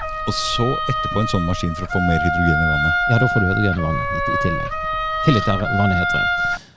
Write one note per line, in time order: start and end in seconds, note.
0.00 1.87 D#5
1.89 3.76 F5
3.76 4.70 C#5
4.70 5.63 D#5
5.63 6.57 F5